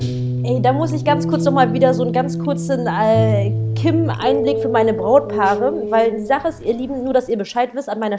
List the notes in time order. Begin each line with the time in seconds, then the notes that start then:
0.00 B2
1.04 E3
3.13 A2
4.20 A3
5.25 G#3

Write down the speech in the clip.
Ey, da muss ich ganz kurz nochmal wieder so einen ganz kurzen äh, Kim-Einblick für meine Brautpaare, weil die Sache ist, ihr Lieben, nur dass ihr Bescheid wisst, an meiner